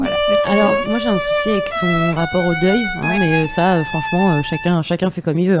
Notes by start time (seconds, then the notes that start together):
0.04 D5
0.44 C#5
0.85 D5
1.71 E5
2.16 F#5
3.02 G#5
3.44 A5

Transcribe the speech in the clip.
voilà, Alors, gamin. moi, j'ai un souci avec son rapport au deuil, hein, Ouais. mais euh, ça, franchement, chacun, chacun fait comme il veut.